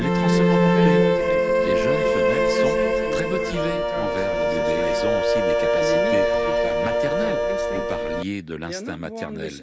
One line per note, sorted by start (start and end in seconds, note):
0.00 1.17 F3
0.00 8.23 F4
0.00 1.19 A4
0.00 3.53 C5
1.17 3.52 A3
1.17 3.51 C5
3.51 8.23 A#3
3.51 8.22 A#4
3.51 8.23 D5